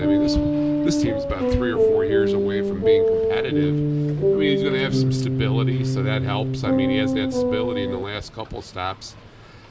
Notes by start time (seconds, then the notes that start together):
0.00 D4
1.05 C#4
1.39 B3
1.74 A3
2.08 G3
2.82 A3
3.48 D3
4.20 G3
4.89 C3
6.65 C4
7.32 B3